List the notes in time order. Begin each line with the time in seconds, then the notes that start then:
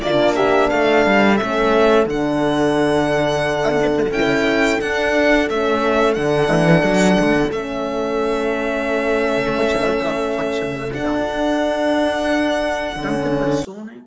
0.00 A#3 D4 F4 D5
0.35 G4 E5
0.69 A3 A4 F5
1.05 G3
1.37 A3 C#4 E5
2.06 D3 D4 F#5
4.11 C#4 E4 G5
4.79 D4 F#5
5.49 A3 C#4 E5
6.14 D3 D4 F#5
6.48 E3
6.83 F#3
7.19 D3
7.50 A3 C#4 E5
10.92 D4 F#5
12.96 D3 C#4